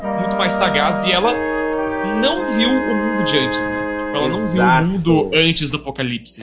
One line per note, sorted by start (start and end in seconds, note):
0.00 1.19 G3
0.00 1.19 A#3
0.00 1.19 A#4
0.00 1.18 D#5
1.19 2.36 D#3
1.19 4.72 D#4
1.19 1.76 G#4
1.19 2.35 C#5
1.76 2.35 G4
2.35 4.72 G#3
2.35 4.73 G#4
2.35 4.70 C5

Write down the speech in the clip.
muito mais sagaz e ela não viu o mundo de antes, né? Tipo, ela não viu o Exato. mundo antes do apocalipse.